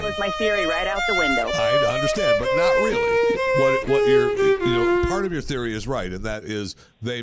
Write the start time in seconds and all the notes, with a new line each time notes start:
0.00 D#5
0.95 F5
1.47 D5
1.90 D#5
2.17 D5
2.43 C5
2.90 A#4
3.36 C5
3.87 G#4
4.36 G4
4.60 F4